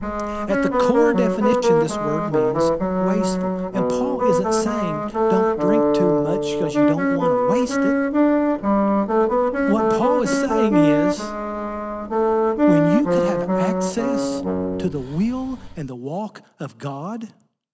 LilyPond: \new Staff \with { instrumentName = "bassoon" } { \time 4/4 \tempo 4 = 129 gis4 cis'8 b8 ais8 fis8 b8 ais8 | gis4 dis8 e8 fis2 | b,4 b8 a8 gis4 a4 | d2~ d8 d'8 cis'8 b8~ |
b8 cis'4 d'4 g4 a8 | b8 cis'8 a8 b8 cis'8 a8 d'4 | gis2 a4 d'4 | f4 fis4 cis4 fis,4 | }